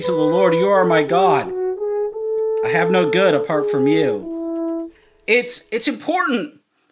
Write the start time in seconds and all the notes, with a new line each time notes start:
0.00 B4
0.72 A4
1.07 G4
1.44 F#4
1.76 G#4
2.12 A4
3.50 G#4
4.21 E4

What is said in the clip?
to the Lord, You are my God. I have no good apart from you. It's, it's important